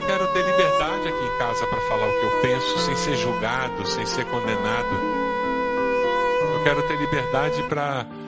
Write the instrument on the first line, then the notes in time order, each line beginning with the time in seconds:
violin
0.00 C#5
0.86 B4
3.43 A#4
4.26 B4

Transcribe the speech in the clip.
quero ter liberdade aqui em casa para falar o que eu penso, sem ser julgado, sem ser condenado. Eu quero ter liberdade para